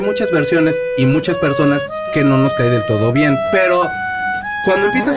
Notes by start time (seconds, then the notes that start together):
0.00 B4
1.26 C#5
1.88 D#5
3.13 E5
3.79 F#5
4.42 G#5